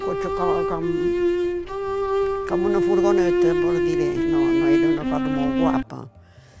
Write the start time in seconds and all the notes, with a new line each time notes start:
0.00 G4
0.81 F4
1.67 G4
2.49 F4
4.16 E4
5.01 C4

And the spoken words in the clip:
cotxe com, com, com una furgoneta, per dir no, no era una cosa molt guapa.